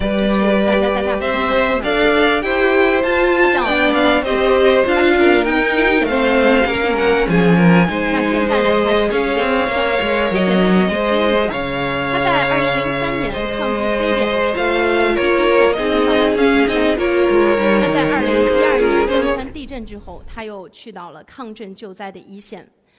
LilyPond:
<<
  \new Staff \with { instrumentName = "violin" } { \time 4/4 \tempo 4 = 99 d''2 e''4 f''4 | g''4 a''4 g''8 f''8 dis''4 | f''4 g''4 f''4. fis''8 | gis''2 dis''4 f''4~ |
f''4 dis''2 f''4~ | f''2 dis''2 | f''4 cis''4 dis''4 f''8 dis''8 | cis''2 c''4 ais'8 c''16 cis''16 | }
  \new Staff \with { instrumentName = "violin" } { \time 4/4 b'2 c''4 d''4 | c''2 d''4 c''4~ | c''8 ais'4. c''4 ais'4 | gis'8 ais'8 c''2 cis''4~ |
cis''2 c''4 cis''4~ | cis''2 c''2~ | c''4 ais'4 gis'2 | ais'2 gis'2 | }
  \new Staff \with { instrumentName = "viola" } { \time 4/4 g'2. a'4 | g'4 f'4 d'4 g'4 | f'4 dis'4 c'4 cis'4~ | cis'4 dis'4 gis'2 |
ais'2 gis'2~ | gis'1 | f'2 dis'4 cis'8 dis'8 | f'4 dis'2 f'8 cis'8 | }
  \new Staff \with { instrumentName = "cello" } { \time 4/4 g2 c'4 d'4 | e'4 f'4 b4 c'4 | d'4 dis'4 a4 ais4 | f4 gis2 cis'8 c'8 |
ais8 gis8 fis4 gis4 cis4~ | cis2 gis2 | a4 ais4 c'4 cis'8 c'8 | ais8 gis8 g8 dis8 gis8 ais8 cis'8 ais8 | }
>>